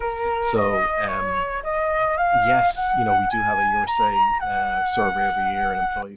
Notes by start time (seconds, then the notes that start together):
0.00 A#4
0.55 D#5
1.07 C#5
1.63 D#5
2.17 F5
2.75 F#5
3.30 G#5
3.86 A#5
4.39 F#5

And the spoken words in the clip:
So, um, yes, you know, we do have a Your Say uh, survey every year, an employee